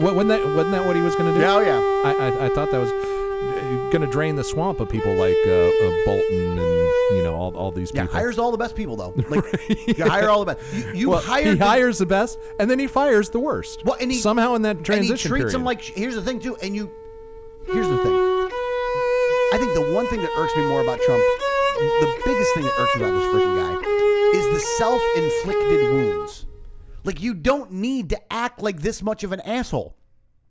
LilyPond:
\new Staff \with { instrumentName = "violin" } { \time 4/4 \tempo 4 = 73 g'1~ | g'2 a'2 | b'4 a'2.~ | a'1~ |
a'1~ | a'4. fis'4 b'4.~ | b'8 ais'4 b'8 cis''8 ais'8 b'8 cis''8 | fis'4 gis'4 ais'4 gis'4 | }